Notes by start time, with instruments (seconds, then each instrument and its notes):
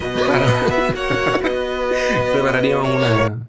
0.00 cello B2, viola F#4, violin B4 D#5
0.45 cello B3
0.69 violin E5
0.93 cello A#3, violin C#5 F#5
1.41 cello B3, violin B4 D#5
2.82 cello A#3, violin C#5
3.06 viola E4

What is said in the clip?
Claro. Prepararíamos una.